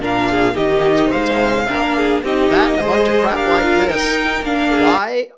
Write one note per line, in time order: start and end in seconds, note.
0.00 0.56 A#2
0.00 0.53 D4
0.00 0.29 A#4
0.00 0.56 F5
0.30 0.54 G#4
0.53 1.12 D#3
0.53 1.64 D#4
0.53 1.10 G4
0.53 1.11 D#5
1.10 1.69 G#3
1.10 1.65 C5
1.10 2.22 F5
1.68 2.22 A#3
1.68 2.23 D4
1.68 1.97 A#4
1.97 2.24 G#4
2.22 2.50 C4
2.22 2.80 D#4
2.22 2.79 G4
2.22 3.35 D#5
2.50 2.78 A#3
2.78 3.30 G#3
2.78 3.33 G#4
2.78 3.31 C5
3.30 3.86 D4
3.30 3.61 G4
3.30 4.69 A#4
3.30 3.89 F5
3.62 3.88 F4
3.88 4.43 D#4
3.88 4.42 D#4
3.88 4.44 G5
4.42 4.97 A#3
4.42 4.98 D4
4.42 4.98 F5
4.69 4.97 G#4